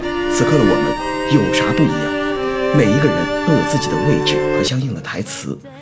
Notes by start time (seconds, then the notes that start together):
0.00 D4 F4 D5 A#5
0.96 D#4 G4 C5
1.88 D4 D5
2.35 C4
2.82 D4 A5
3.77 D3 F#4
4.24 C5